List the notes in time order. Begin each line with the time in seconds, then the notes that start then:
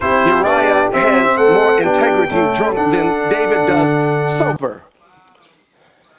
0.00 C4 E4 G4 C5
0.43 B3 D4 D5
0.92 C4 E5
1.36 A3 A4 F#5
1.81 B3 D4 G4 G5
2.28 A3 C#4 A4
2.74 D4 F#5
3.68 D3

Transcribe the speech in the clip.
Uriah has more integrity drunk than David does sober.